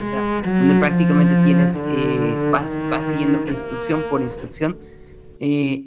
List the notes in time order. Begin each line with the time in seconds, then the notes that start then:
0.00 G#3
0.44 F#3
0.87 F3
1.73 D3
2.60 D#3
3.50 A#3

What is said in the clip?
o sea, donde prácticamente tienes, eh, vas, vas, siguiendo instrucción por instrucción. Eh,